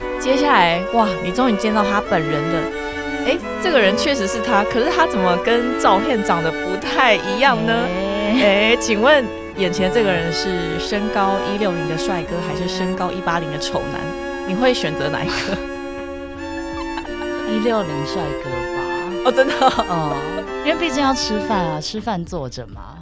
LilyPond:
<<
  \new Staff \with { instrumentName = "violin" } { \time 4/4 \tempo 4 = 88 b'4 cis''4 d''4 e''4 | fis''4 e''8 d''8 cis''4 d''4 | e''4 fis''4 gis''4 a''4~ | a''2 fis''2 |
gis''2 ais''4 gis''4~ | gis''1 | a''4 ais''2 a''4 | ais''2 a''2 | }
  \new Staff \with { instrumentName = "violin" } { \time 4/4 fis'4 cis''4. b'8 a'4~ | a'4 b'4 cis''4 b'4 | a'2 b'4 cis''4~ | cis''2 a'2 |
d''4 cis''2.~ | cis''1~ | cis''4 d''4 c''2 | d''4 ais'4 e''4 d''8 c''8 | }
  \new Staff \with { instrumentName = "viola" } { \time 4/4 d'4 fis'2 e'4 | d'8 cis'8 b4 fis'2 | e'4 d'2 e'4~ | e'2 d'4 fis'4~ |
fis'4 f'4 fis'4 f'4~ | f'1 | e'4 f'4 g'4 f'4~ | f'4 g'2 fis'4 | }
  \new Staff \with { instrumentName = "cello" } { \time 4/4 b4 ais4 b4 cis'4 | d'4 gis4 ais4 b4 | cis'4 d'4 b4 a4~ | a2 d4 d'8 cis'8 |
b4 cis'4 gis8 fis8 cis'4~ | cis'1~ | cis'4 d'4 e'4 f'4 | ais4 dis'8 d'8 c'4 d'4 | }
>>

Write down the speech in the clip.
接下来哇，你终于见到他本人了。哎，这个人确实是他，可是他怎么跟照片长得不太一样呢？诶哎，请问眼前这个人是身高一六零的帅哥，还是身高一八零的丑男？你会选择哪一个？一六零帅哥吧，哦，真的哦、嗯，因为毕竟要吃饭啊，吃饭坐着嘛。